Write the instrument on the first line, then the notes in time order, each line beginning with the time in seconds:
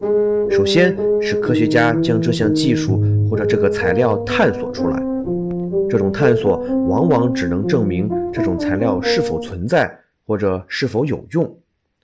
tuba
0.01 G#3
0.48 G3
0.97 G#3
1.45 D#3
1.92 E3
2.40 D#3
2.86 G#2
3.34 G#3
3.81 A#3
4.27 B3
4.77 C4
5.25 F3
5.71 G3
6.18 A3
6.43 B3
6.67 C4
7.62 F3
8.10 F4
8.36 E4
8.57 D4
8.79 C4
9.02 A#3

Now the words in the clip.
首先是科学家将这项技术或者这个材料探索出来，这种探索往往只能证明这种材料是否存在或者是否有用。